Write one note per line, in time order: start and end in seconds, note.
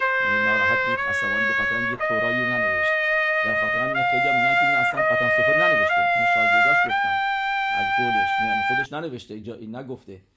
0.00 0.96 C5
0.96 1.94 C#5
1.99 3.94 D#5
3.94 4.92 F5
4.95 5.89 D#5
5.89 6.87 F5
6.89 8.85 G5